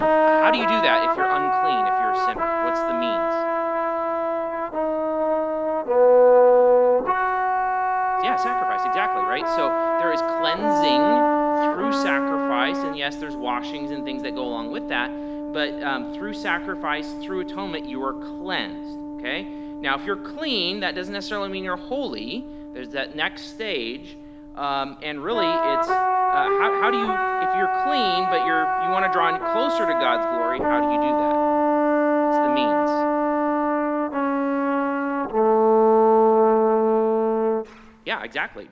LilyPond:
\new Staff \with { instrumentName = "trombone" } { \time 4/4 \tempo 4 = 51 dis'8 e'8 fis'4 e'2 | dis'4 b4 fis'2 | e'4 d'4 cis'4 d'4~ | d'1~ |
d'1~ | d'4. e'8 fis'8 g'8 fis'4~ | fis'4 e'4 d'2~ | d'4 cis'4 a2 | }